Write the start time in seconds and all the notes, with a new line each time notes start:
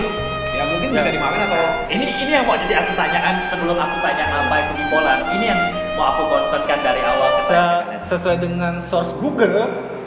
0.00 D#5
0.92 F5
1.89 G5
3.82 G#5
4.74 G5
5.25 F5
5.71 D#5
6.66 D5